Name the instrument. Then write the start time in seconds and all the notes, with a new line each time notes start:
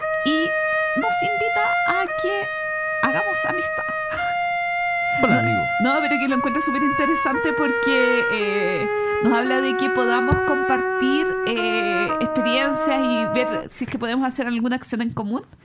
trumpet
0.00 D#5
1.01 F5
2.07 D#5
4.16 F5
6.29 C#5
7.33 A#4
8.40 G#4
9.44 F#4
11.56 F4
12.09 D#4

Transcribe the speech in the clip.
y nos invita a que hagamos amistad. Hola, no, amigo. No, pero que lo encuentro súper interesante porque eh, nos habla de que podamos compartir eh, experiencias y ver si es que podemos hacer alguna acción en común.